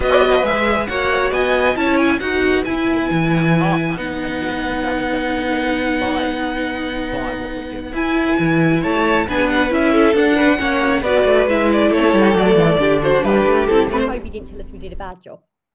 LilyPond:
<<
  \new Staff \with { instrumentName = "violin" } { \time 4/4 \tempo 4 = 136 dis''4 e''4 fis''4 gis''4 | a''8 gis''8 fis''4 gis''2~ | gis''4 fis''2.~ | fis''1~ |
fis''2 gis''2 | a''4 gis''8 fis''8 e''4 fis''4~ | fis''4 d''4 e''8 d''8 cis''4 | d''4. c''8 b'4 a'8 b'16 c''16 | }
  \new Staff \with { instrumentName = "violin" } { \time 4/4 b'2 cis''4 dis''4 | cis''4 b'2.~ | b'1~ | b'1~ |
b'1 | cis''4 b'4. a'4 b'8 | cis''4 b'2 a'4~ | a'4 g'8 fis'8 g'2 | }
  \new Staff \with { instrumentName = "viola" } { \time 4/4 fis'4 gis'4 fis'2 | e'4 fis'4 e'2~ | e'4 dis'2.~ | dis'1~ |
dis'2 e'2~ | e'4 d'4 e'4 d'4 | cis'4 fis'4 e'2 | a4 d'2 e'8 c'8 | }
  \new Staff \with { instrumentName = "cello" } { \time 4/4 b4 gis4 ais4 b4 | cis'4 dis'4 e'4 e4~ | e4 b2.~ | b1~ |
b2 e'4 e4 | a4 b4 cis'4 d'4 | ais4 b8 a8 gis4 a8 g8 | fis8 e8 d4 g8 a8 c'8 a8 | }
>>